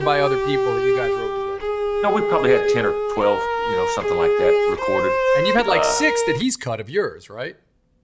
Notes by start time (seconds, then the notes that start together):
0.00 G4
1.60 G#4
3.20 A#4
4.02 G#4
4.78 C5
5.59 A#4